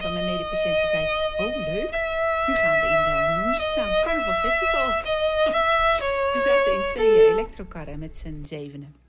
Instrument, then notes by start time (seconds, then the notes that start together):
violin
0.00 D#5
1.92 E5
3.59 D#5
4.06 E5
5.05 D#5
5.52 E5
6.00 C#5
6.97 A4